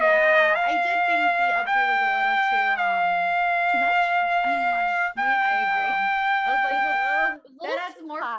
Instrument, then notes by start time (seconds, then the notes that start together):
trumpet
0.00 D#5
0.55 F5
1.66 G5
2.77 F5
5.16 G5